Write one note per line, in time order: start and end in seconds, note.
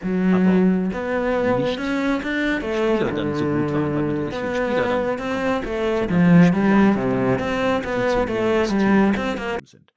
0.03 0.91 F#3
0.92 1.77 B3
1.77 2.21 C#4
2.22 2.61 D4
2.61 3.05 A3
3.10 4.31 D3
4.31 5.18 B3
5.18 5.62 C4
5.64 6.08 A3
6.09 6.53 F3
6.53 6.96 G3
6.96 7.38 C3
7.38 7.82 C4
7.84 8.27 B3
8.27 8.69 A3
8.69 9.13 G3
9.16 9.37 C4
9.37 9.59 A#3